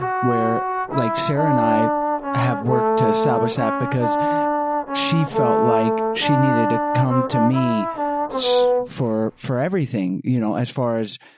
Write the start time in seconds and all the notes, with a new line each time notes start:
0.00 F#4
0.91 E4
1.36 D4
2.21 C#4
2.67 A3
3.55 C#4
3.99 D4
4.86 C#4
5.32 A3
6.20 D4
7.07 C4
7.30 D4
7.52 E4
7.96 D4
8.31 C4
8.41 B3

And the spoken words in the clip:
where like Sarah and I have worked to establish that because she felt like she needed to come to me for, for everything, you know, as far as